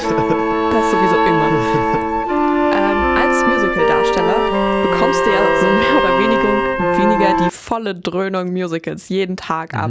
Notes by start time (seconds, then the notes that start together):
0.00 A3 E4 C#5 A5
2.25 D4 F4 D5
3.00 C4
3.75 A#3 G4 A#5
4.16 A3
4.49 G3 C5
4.86 F3
5.26 E3
6.03 C3
6.77 F3 F4 A5
7.12 E4